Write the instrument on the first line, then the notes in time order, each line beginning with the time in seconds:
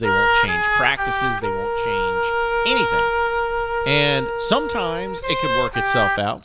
oboe
0.03 A#4
0.47 G#4
0.97 G4
1.42 A#4
5.22 C5
5.73 G4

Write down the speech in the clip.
They won't change practices. They won't change anything. And sometimes it could work itself out.